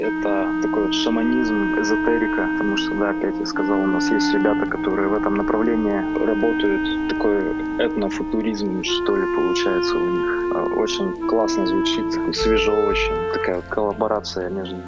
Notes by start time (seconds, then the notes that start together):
0.00 D#4
3.52 D4
4.72 D#4
8.84 F4
11.18 E4
12.35 A4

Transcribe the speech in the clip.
это такой вот шаманизм, эзотерика, потому что, да, опять я сказал, у нас есть ребята, которые в этом направлении работают, такой этнофутуризм, что ли, получается у них. А, очень классно звучит, свежо очень, такая вот коллаборация между